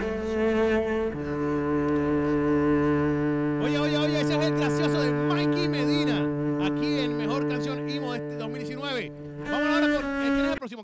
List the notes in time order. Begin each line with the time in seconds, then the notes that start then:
0.00 A3
1.13 D3
9.45 D4
10.01 C#4